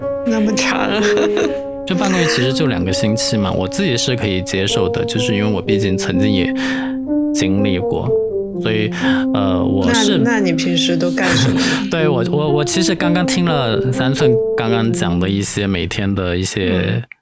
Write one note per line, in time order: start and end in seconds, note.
0.00 0.46 C#4
0.46 0.94 C4
0.98 1.45 G#3
1.45 1.92 C#4
1.92 2.16 C4
2.16 2.39 A#3
2.39 2.87 C4
2.88 4.68 C#4
4.69 5.15 A#3
5.15 5.63 B3
5.66 6.13 G3
6.13 7.07 C4
7.07 7.55 D4
7.56 7.79 C4
7.79 8.03 A#3
8.06 8.30 A3
8.30 8.53 G3
8.53 9.00 F3
9.00 11.98 C4
11.98 12.46 F3
12.47 12.71 F4
12.71 12.95 E4
12.99 13.20 D4
13.20 13.44 C4
13.46 13.70 B3
13.71 13.93 G3
13.93 14.17 C4
14.17 14.65 A3
14.65 14.87 G3
14.87 15.35 F3